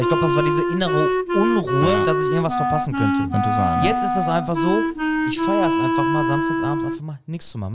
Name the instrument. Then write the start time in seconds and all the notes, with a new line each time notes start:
clarinet
0.00 F4
0.83 F#4
1.25 F4
1.63 F#4
2.45 B3
2.90 C#4
3.28 B3
4.51 E4
4.95 D#4
5.34 E4